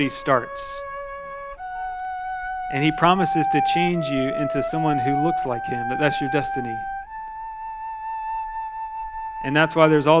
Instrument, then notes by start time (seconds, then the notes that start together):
flute
0.00 C#5
1.57 F#5
3.13 G5
3.92 E5
4.69 F#5
5.49 G5
7.04 A5